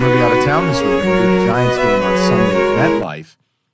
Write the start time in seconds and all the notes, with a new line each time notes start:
0.00 B3 D#4 F#4 B4
0.49 A#3 C#4 C#5
0.78 G#4
1.02 F#3 F#4 A#4
1.51 B3 B4 D#5
1.76 E5
2.00 F#3 G#4 C#5
2.50 G#3 F#4 A#4
2.77 E4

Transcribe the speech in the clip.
going to be out of town this week. I'm going to be at the Giants game on Sunday at MetLife.